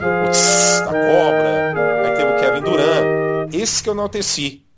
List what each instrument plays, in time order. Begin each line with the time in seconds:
0.00 tuba F3, trombone G#4, horn C5, trumpet F5
0.45 horn D5
0.83 tuba D#3, trombone A#4, horn D#5
0.92 trumpet G5
1.72 tuba A#3, trombone G#4, horn D5, trumpet F5
1.96 trombone G4
2.17 trombone G#4
2.60 tuba D#3, trombone G4, horn A#4, trumpet D#5